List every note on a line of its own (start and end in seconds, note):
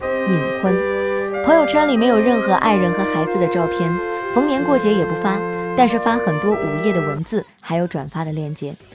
0.00 0.65 C4
0.00 2.60 G4
0.00 0.62 C5
0.00 0.65 D#5
0.63 1.93 G3
0.63 1.29 B4
0.63 1.30 D5
1.29 1.94 D5
1.29 1.96 F5
1.93 2.58 C4
1.93 2.61 C5
1.93 2.61 D#5
2.61 2.91 D4
2.61 6.51 F4
2.61 3.93 A#4
2.61 3.26 D5
2.91 3.24 D#4
3.24 4.54 F4
3.24 5.87 C5
3.94 4.21 A4
4.21 4.53 G4
4.56 5.85 F3
4.56 5.87 A4
5.85 6.50 A#3
5.85 7.18 A#4
5.85 6.51 D5
6.51 7.18 G3
6.51 7.16 G4
6.51 7.16 E5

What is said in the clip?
隐婚，朋友圈里没有任何爱人和孩子的照片，逢年过节也不发，但是发很多午夜的文字，还有转发的链接，